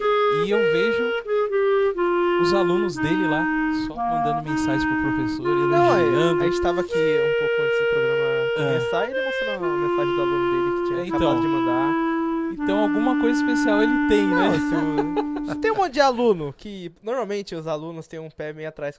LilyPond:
\new Staff \with { instrumentName = "clarinet" } { \time 4/4 \tempo 4 = 122 gis'4 ais'4. gis'8 g'4 | f'2 dis'2 | ais4 dis'2 f'4~ | f'2 ais'2~ |
ais'2~ ais'8 c''4 f'8~ | f'2~ f'8 e'4.~ | e'4. d'2~ d'8~ | d'1 | }